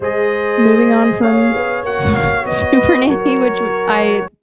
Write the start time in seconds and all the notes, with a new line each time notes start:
0.00 G#3 G#4 C5 D#5
1.20 C#4 C#5 F5
1.55 B3
1.83 A#3 F#4 F#5
2.15 F5
2.45 B3 D#5
2.75 B4
3.07 F#3 A#4 C#5